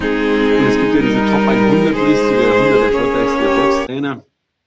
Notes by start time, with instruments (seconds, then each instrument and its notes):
0.00 cello G#3, viola C4, violin D#4 G#4
0.98 cello G3, viola D#4, violin A#4
1.91 cello G#3, violin G#4 C5
2.90 cello A#3, viola C#4, violin C#5
3.39 violin G4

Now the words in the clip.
Und es gibt ja diese Top 100 Liste der 100 erfolgreichsten Erfolgstrainer.